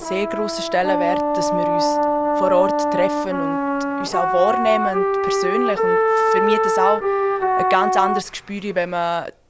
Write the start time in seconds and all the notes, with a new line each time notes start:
0.00 E4
0.82 D4
3.28 C#4
4.12 F#4
4.92 G4
5.76 A4
7.00 G4
7.40 F#4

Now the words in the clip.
sehr grossen Stellenwert, dass wir uns vor Ort treffen und uns auch wahrnehmen, persönlich. Und für mich ist das auch ein ganz anderes Gespür, wenn man